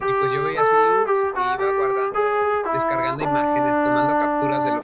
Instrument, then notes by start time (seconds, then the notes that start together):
trombone
0.00 G4
0.56 A4
1.06 G4
1.35 F#4
1.59 G4
2.14 G#4
2.64 E4
3.23 D4